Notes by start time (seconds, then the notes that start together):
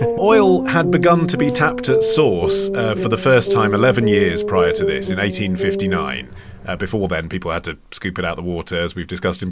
0.00 A#3
0.29 C4
0.81 F3
1.35 B3
1.86 A3
2.40 G3
2.96 F#3
3.44 G3
3.99 G#3
4.52 A3
4.78 G3
5.05 F#3
5.57 G3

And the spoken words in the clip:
oil had begun to be tapped at source uh, for the first time 11 years prior to this, in 1859. Uh, before then, people had to scoop it out the water, as we've discussed in